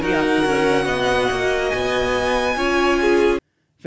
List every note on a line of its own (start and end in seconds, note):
0.00 0.45 D#4
0.00 2.54 F#4
0.00 0.85 A#4
0.00 1.69 F#5
0.45 0.85 C#4
0.85 1.27 B3
0.85 2.54 D#5
1.31 1.73 A#3
1.69 2.56 B3
1.69 3.38 G#5
2.56 3.39 C#4
2.56 3.39 F4
2.56 2.99 C#5
3.00 3.39 G#4